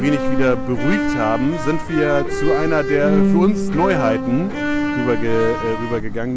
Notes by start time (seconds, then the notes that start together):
0.00 C4
0.75 D4
1.50 D#4
1.88 F4
2.27 G4
2.99 G3
3.75 C4
4.53 D4
5.25 D#4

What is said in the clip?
wenig wieder beruhigt haben, sind wir zu einer der für uns Neuheiten rüberge äh, rübergegangen,